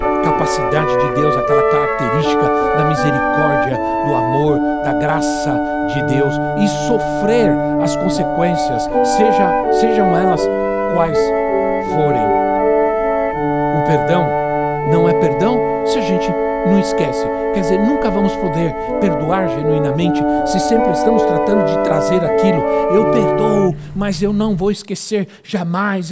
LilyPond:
<<
  \new Staff \with { instrumentName = "flute" } { \time 4/4 \tempo 4 = 81 d''2 e''4 fis''4 | g''4 a''4 fis''2~ | fis''2~ fis''8 e''8 fis''4 | g''4 fis''4 e''2 |
fis''4 e''4 fis''2 | e''1~ | e''2. fis''4~ | fis''4 e''4. d''4. | }
  \new Staff \with { instrumentName = "flute" } { \time 4/4 a'4 b'8 d''4 cis''8 d''4~ | d''4 a'2.~ | a'1 | b'4 fis'4 b'4 a'4~ |
a'1~ | a'1~ | a'1 | b'2 a'2 | }
  \new Staff \with { instrumentName = "horn" } { \time 4/4 fis'2 a'2 | d'4 e'4 d'2~ | d'1~ | d'2. cis'4 |
d'4. cis'8 d'2 | cis'1~ | cis'4. d'8 e'8 cis'8 d'4~ | d'2 cis'4 fis'4 | }
  \new Staff \with { instrumentName = "tuba" } { \time 4/4 d'8 cis'8 b4 a4 d'8 cis'8 | b4 cis'4 d'2 | d2 d'4 cis'4 | b4 a4 g4 a8 g8 |
fis8 g8 a4 d2 | a1~ | a4. b8 cis'8 a8 d'8 cis'8 | b8 a8 g4 a4 d4 | }
>>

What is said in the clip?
capacidade de Deus, aquela característica da misericórdia, do amor, da graça de Deus e sofrer as consequências, seja, sejam elas quais forem. O perdão não é perdão se a gente não esquece. Quer dizer, nunca vamos poder perdoar genuinamente se sempre estamos tratando de trazer aquilo. Eu perdoo, mas eu não vou esquecer jamais.